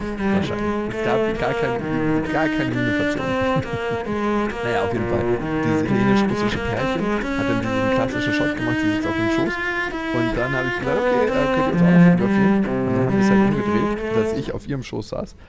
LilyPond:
\new Staff \with { instrumentName = "cello" } { \time 4/4 \tempo 4 = 133 gis8 g8 gis4 a4 ais4 | dis4 dis'4 d'4 c'4 | ais4 gis4 ais4 ais,4 | dis4 g4 gis8 ais8 c'8 gis8 |
cis'4 c'4 d'4 dis'4 | e'4 f'4 e'4 f'4 | b4 c'4 f4 g4 | c4 g4 gis4 a4 | }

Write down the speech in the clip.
Wahrscheinlich. Es gab gar, kein, gar keine Miene verzogen. naja, auf jeden Fall. Dieses italienisch-russische Pärchen hat dann diesen klassischen Shot gemacht, sie sitzt auf dem Schoß. Und dann habe ich gesagt, okay, äh, könnt ihr uns auch noch fotografieren? Und dann haben wir es halt umgedreht, dass ich auf ihrem Schoß saß.